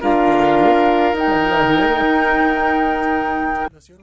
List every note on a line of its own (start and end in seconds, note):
0.00 1.12 D4
0.00 1.14 F4
0.00 3.68 A#4
0.00 1.16 F5
1.12 3.67 D#4
1.12 3.68 D#4
1.12 3.68 G5